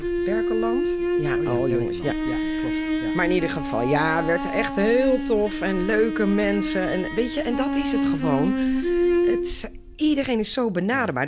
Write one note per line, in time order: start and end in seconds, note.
0.00 2.02 F4
2.02 3.38 D#4
3.38 5.42 C#4
5.45 7.49 D#4
7.49 8.17 C#4
8.19 8.82 C4
8.82 9.50 F4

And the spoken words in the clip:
Berkeland. Ja, Oh oh, ja, jongens, ja. Ja, klopt. Ja. Maar in ieder geval, ja, werd echt heel tof en leuke mensen. En weet je, en dat is het gewoon. Het, iedereen is zo benaderbaar.